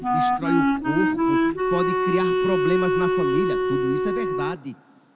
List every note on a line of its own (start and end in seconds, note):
0.00 0.38 B3
0.40 0.78 C#4
0.80 1.14 D#4
1.14 1.52 E4
1.54 4.56 F#4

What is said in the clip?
destrói o corpo, pode criar problemas na família, tudo isso é verdade.